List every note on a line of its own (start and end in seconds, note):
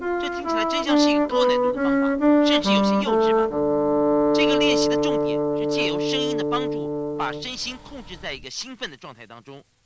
0.00 0.43 F4
0.43 0.86 E4
0.86 1.29 D4
1.29 1.73 B3
1.74 2.18 C#4
2.19 2.62 D4
2.64 3.04 G3
3.04 3.48 A3
3.50 7.44 D3